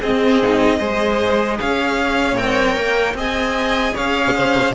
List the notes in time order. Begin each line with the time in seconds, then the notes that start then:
0.00 C4 G#4 D#5
0.42 D#4
0.78 G#3 G#4 C5
1.59 C#4 C#5 F5
2.36 C4 A#4 G5
2.76 A#3
3.13 C4 G#4 D#5 G#5
3.94 C#4 C#5 F5
4.35 C5